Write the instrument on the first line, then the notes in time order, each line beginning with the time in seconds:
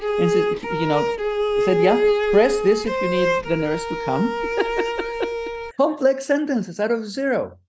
violin
0.00 G#4
0.62 A#4
1.17 G#4
2.85 C5
3.43 A#4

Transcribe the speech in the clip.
And so, you know, said, yeah, press this if you need the nurse to come. Complex sentences out of zero.